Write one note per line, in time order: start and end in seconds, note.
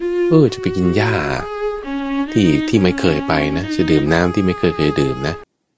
0.00 0.45 F4
0.48 1.37 F#4
1.37 1.82 G#4
1.83 2.27 C#4
2.27 2.72 D#4
2.73 3.63 C#4
3.63 4.06 D#4
4.06 5.42 G#4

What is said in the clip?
เออ จะไปกินหญ้าที่ที่ไม่เคยไปนะ จะดื่มน้ำที่ไม่เคยเคยดื่มนะ